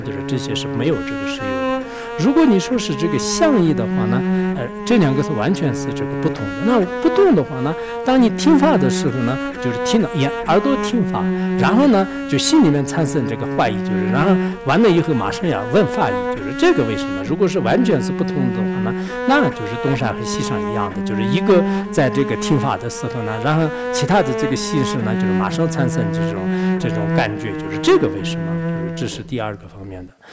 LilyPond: \new Staff \with { instrumentName = "cello" } { \time 4/4 \tempo 4 = 66 cis4 cis'8 c'8 ais4 gis4 | fis4 gis4 cis4 cis'8 b8 | ais4 fis4 cis'8 b8 ais8 gis8 | fis4 cis'4 cis4 fis4 |
ais4 b4 cis'4 fis4~ | fis4 b8 ais8 gis4 g4 | gis4 ais4 b8 a8 gis8 fis8 | e4 fis8 e8 dis4 e4 | }